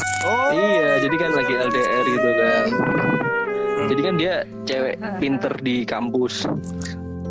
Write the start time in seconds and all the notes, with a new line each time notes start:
0.00 F#5
0.55 D#5
1.08 B4
1.62 C#5
2.15 D#5
2.70 B4
3.22 A#4
3.46 G#4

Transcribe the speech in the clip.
Oh. iya, jadi kan lagi LDR istri. gitu kan. Hmm. Jadi kan dia cewek pinter di kampus.